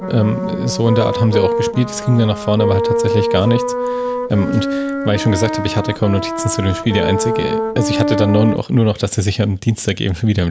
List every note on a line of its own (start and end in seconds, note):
0.00 0.83 F#3
0.83 1.26 B3
1.30 1.72 A#3
1.72 2.56 G#3
2.56 3.42 A#3
3.42 4.28 B3
4.30 5.11 C#4
5.11 5.97 D#4
6.00 6.86 E4
6.88 7.73 A3
7.73 8.58 D4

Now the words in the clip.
Ähm, so in der Art haben sie auch gespielt. Es ging dann nach vorne, aber halt tatsächlich gar nichts. Ähm, und weil ich schon gesagt habe, ich hatte kaum Notizen zu dem Spiel, die einzige, also ich hatte dann nur noch, nur noch dass sie sich am Dienstag eben wieder im